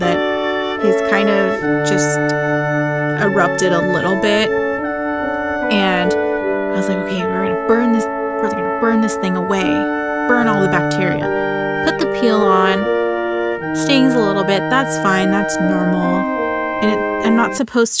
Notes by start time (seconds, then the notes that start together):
0.00 D4 F#4 A4 D5
0.78 A3 C#4 E5
1.60 D3 D4 F#5
3.19 F#3 C#4 A5
3.59 D4
3.98 C#4 E4
4.39 A3 C#4
4.78 D4 F#5
5.21 C#4
5.60 B3 B4
6.03 A3
6.41 G3 E5
7.18 A3 C#4 A4
9.58 D4 F#5
10.40 D3
11.19 G3 A#4 G5
11.98 G4 D5
12.36 A3
12.80 A#3 F4
13.58 D#3 D#4 G5
15.20 D#4
15.61 D4
16.01 C4 C5
16.35 A#3
16.81 G#3
17.19 G3